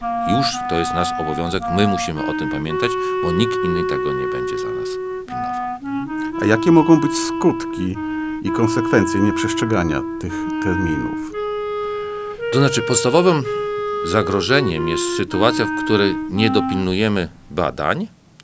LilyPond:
\new Staff \with { instrumentName = "clarinet" } { \time 4/4 \tempo 4 = 114 ais4 b2 ais4 | dis'4 fis'2.~ | fis'2 b4 cis'8 dis'8 | e'2. dis'4 |
e'2.~ e'8 dis'8~ | dis'4. gis'2 ais'8~ | ais'4. gis'2 fis'8 | f'4 dis'2 c'4 | }